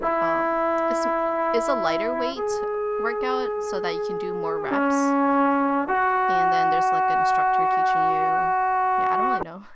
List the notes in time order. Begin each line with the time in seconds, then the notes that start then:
0.02 E4
2.36 G#4
4.70 C#4
5.88 F#4